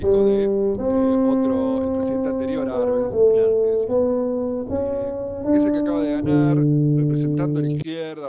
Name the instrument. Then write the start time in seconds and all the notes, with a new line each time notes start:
tuba
0.01 G3
0.78 C4
2.72 B3
3.11 A3
3.88 B3
4.69 C#4
5.44 D4
6.23 D3